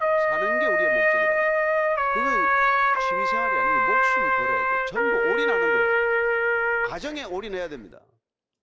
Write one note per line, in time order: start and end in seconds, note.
0.00 1.96 D#5
1.96 2.95 C#5
2.95 4.92 C5
4.95 6.92 A#4